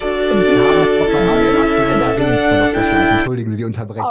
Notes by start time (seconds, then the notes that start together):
0.00 D4 F#4 A4 D5
1.07 C#4 E4 E5
2.17 D4 F#5
2.74 E4 G5